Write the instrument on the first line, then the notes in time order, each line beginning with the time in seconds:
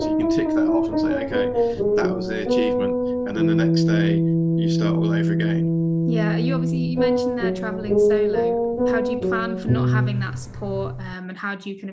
tuba
0.00 D#4
0.22 E4
0.44 D#4
0.66 E4
0.91 D#4
1.08 C#4
1.31 B3
1.53 A#3
1.78 G#3
2.01 F#3
2.45 B3
3.34 E3
6.97 B3
7.40 F#3
7.89 G#3
8.32 A#3
8.77 B3
9.21 F#3
9.67 B2